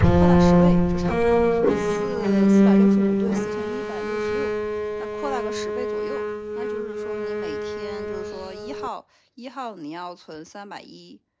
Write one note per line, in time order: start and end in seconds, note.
0.01 1.08 F3
1.08 1.64 A#3
1.68 2.23 G#3
2.23 3.34 G3
3.35 8.87 G#3